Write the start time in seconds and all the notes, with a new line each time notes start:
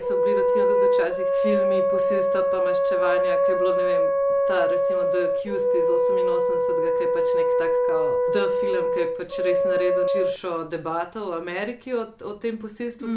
0.00 B4
1.09 C#5
5.46 B4
9.29 C#5